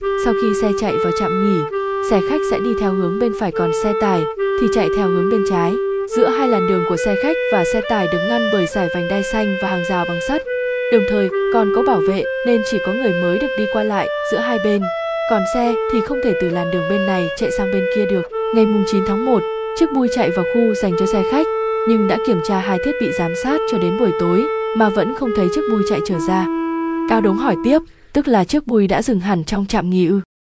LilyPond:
\new Staff \with { instrumentName = "clarinet" } { \time 4/4 \tempo 4 = 69 g'4 a'4 g'2 | a'4 g'2 a'4 | b'4 d''4 c''2 | b'4 g'4 c''2 |
d''4 e''4 a'8 b'8 cis''4 | b'4 a'2 b'4 | a'2 b'4 a'4~ | a'4 gis'4 e'2 | }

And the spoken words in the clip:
Sau khi xe chạy vào trạm nghỉ, xe khách sẽ đi theo hướng bên phải còn xe tải thì chạy theo hướng bên trái. Giữa hai làn đường của xe khách và xe tải được ngăn bởi giải vành đai xanh và hàng rào bằng sắt. Đồng thời, còn có bảo vệ nên chỉ có người mới được đi qua lại giữa hai bên. Còn xe thì không thể từ làn đường bên này chạy sang bên kia được. Ngày 9 tháng 1, chiếc bui chạy vào khu dành cho xe khách, nhưng đã kiểm tra hai thiết bị giám sát cho đến buổi tối mà vẫn không thấy chiếc bui chạy trở ra. Cao Đống hỏi tiếp, tức là chiếc bui đã dừng hẳn trong trạm nghỉ ư?